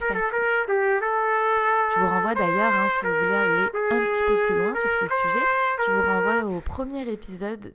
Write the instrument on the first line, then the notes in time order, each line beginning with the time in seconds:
trumpet
0.00 A#4
0.14 A4
0.32 A#4
0.68 G4
1.01 A4
2.35 C5
3.04 A#4
3.73 G#4
4.73 A#4
5.10 C5
5.78 A#4